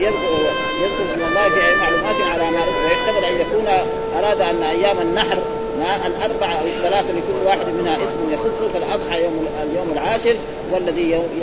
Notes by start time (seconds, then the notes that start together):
0.01 C5
1.17 D5
2.04 C5
2.36 B4
3.53 A4